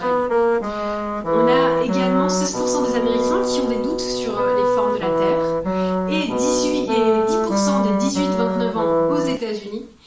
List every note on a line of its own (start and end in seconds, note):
0.01 0.29 B3
0.29 0.60 A#3
0.61 1.23 G#3
1.23 1.86 E3
1.87 2.50 F#3
2.51 4.35 B2
4.35 4.97 B3
4.99 5.62 E3
5.63 6.26 F#3
6.27 6.87 B2
6.87 7.48 A3
7.48 8.11 G3
8.14 8.74 F#3
8.74 9.37 E3